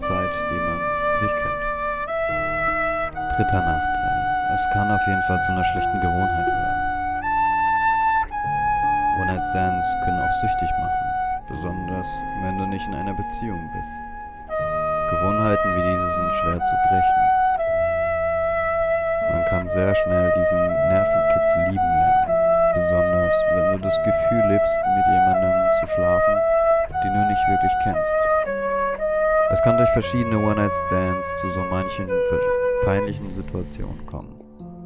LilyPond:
\new Staff \with { instrumentName = "flute" } { \time 4/4 \tempo 4 = 58 d''2 e''4 fis''4~ | fis''2. a''4 | gis''4 fis''2 gis''4~ | gis''2 dis''2 |
fis''4 e''2 dis''4 | e''4 fis''8 e''8 dis''4 e''4 | fis''8 e''8 dis''8 e''8 fis''4 dis''8 cis''8 | dis''8 e''8 cis''2 b'4 | }